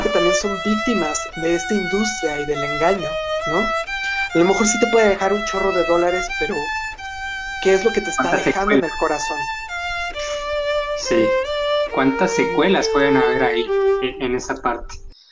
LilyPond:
\new Staff \with { instrumentName = "violin" } { \time 4/4 \tempo 4 = 136 d''4 e''2 fis''4~ | fis''4.~ fis''16 e''4 dis''4 e''16~ | e''8. g''4 f''2 e''16~ | e''4.~ e''16 f''8 g''8 a''4 g''16~ |
g''1 | a''2 f''4 d''4~ | d''4 c''4 d''4 ais'4~ | ais'4 a'2 g'4 | }